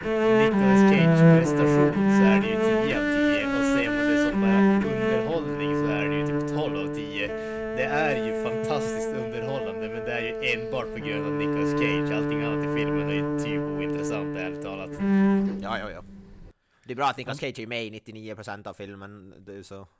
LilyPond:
\new Staff \with { instrumentName = "cello" } { \time 4/4 \tempo 4 = 124 a4 g4 e4 d4 | g4 a4 d'4 cis'4 | d'4 g4 a4 d4~ | d2. a4~ |
a1~ | a2~ a8. d4~ d16~ | d1~ | d2. g4 | }